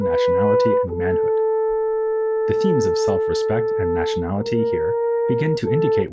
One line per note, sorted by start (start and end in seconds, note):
0.00 0.87 B4
0.88 4.36 A4
4.36 5.63 A#4
5.63 6.07 A4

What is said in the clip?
nationality and manhood. The themes of self respect and nationality here begin to indicate